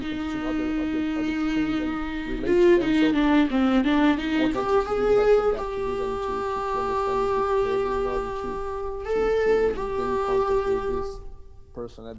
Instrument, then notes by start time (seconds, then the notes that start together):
viola
0.00 D#4
2.46 F4
2.81 D#4
3.14 D4
3.50 C4
3.84 D4
4.17 D#4
4.54 G4
4.86 G#4
5.57 G4
9.05 A4
9.75 G4